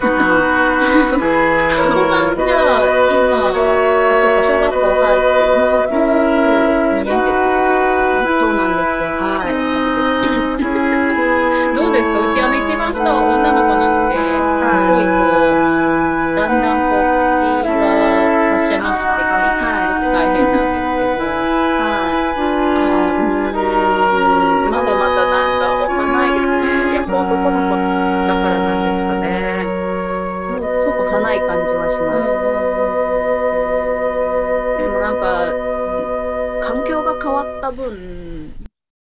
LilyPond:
<<
  \new Staff \with { instrumentName = "flute" } { \time 4/4 \tempo 4 = 51 b'4. cis''8 dis''4 e''4 | dis''4 e''4 fis''4 gis''4~ | gis''2. fis''4 | gis''2 fis''4 e''4 |
fis''2 gis''2 | ais''4 gis''2 fis''4~ | fis''4 cis''4 dis''2~ | dis''1 | }
  \new Staff \with { instrumentName = "oboe" } { \time 4/4 fis'4 gis'8 ais'8 b'4 cis''4 | b'4 ais'4 b'2 | dis''4 gis'4 cis''4 b'4~ | b'2. a'4 |
fis'4 b'2. | ais'4 dis''4 cis''8 gis'8 ais'4~ | ais'2 b'2~ | b'1 | }
  \new Staff \with { instrumentName = "clarinet" } { \time 4/4 dis'4 e'4 fis'2~ | fis'4 e'4 fis'4 e'4 | dis'4 e'2 dis'4 | e'2 dis'4 e'4 |
dis'2 e'4 f'4 | fis'2 f'4 cis'4~ | cis'4 fis'2.~ | fis'1 | }
  \new Staff \with { instrumentName = "bassoon" } { \time 4/4 b4 e4 b4 ais4 | b4 cis'4 dis'4 e'4 | c'4 cis'8 b8 a8 gis8 a4 | gis8 fis8 e4 b4 cis'4 |
dis'4 b4 e'4 d'4 | dis'8 cis'8 b4 cis'4 fis4~ | fis2 b2~ | b1 | }
>>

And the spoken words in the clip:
はい お子さんじゃあ今あそっか小学校入ってもうもうすぐ2年生っていうことですよね。そうなんですよ。はい。同じですよね。どうですか？うちあの一番下は女の子なので、はいすごいこうだんだんこう口が達者になってきて今あーはいすごく大変なんですけど、はい。あーうーんまだまだなんか幼いですね。やっぱ男の子だからなんですかね。そうそうか幼い感じはします。うんうんうんうん。へでもなんか環境が変わった分